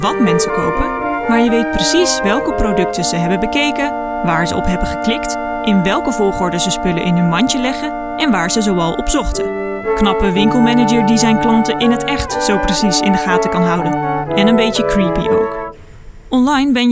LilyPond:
<<
  \new Staff \with { instrumentName = "flute" } { \time 4/4 \tempo 4 = 122 d''2 f''4 g''4~ | g''4 f''2.~ | f''1~ | f''1~ |
f''2. e''4~ | e''4 fis''2.~ | fis''4 g''4 fis''4 e''4 | fis''4 e''4 d''4 cis''4 | }
  \new Staff \with { instrumentName = "flute" } { \time 4/4 ais'1 | c''2 ais'2~ | ais'1~ | ais'1~ |
ais'1 | a'1 | cis''4 b'4 a'2~ | a'4 gis'8 a'8 b'8 gis'8 a'4 | }
  \new Staff \with { instrumentName = "trombone" } { \time 4/4 g'4 f'4. d'8 dis'4~ | dis'2 d'2~ | d'1~ | d'1~ |
d'1 | cis'4 d'2. | cis'4 d'2 cis'4 | d'8 cis'8 b4 e'2 | }
  \new Staff \with { instrumentName = "tuba" } { \time 4/4 g8 a8 ais8 c'8 d'8 ais8 dis'8 d'8 | c'8 ais8 gis4 ais2~ | ais1~ | ais1~ |
ais2. g4 | a4 d2 d'4 | ais4 b8 cis'8 d'4 a4 | d4 e8 fis8 gis8 e8 a4 | }
>>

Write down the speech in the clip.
wat mensen kopen, maar je weet precies welke producten ze hebben bekeken, waar ze op hebben geklikt, in welke volgorde ze spullen in hun mandje leggen en waar ze zoal op zochten. Knappe winkelmanager die zijn klanten in het echt zo precies in de gaten kan houden. En een beetje creepy ook. Online ben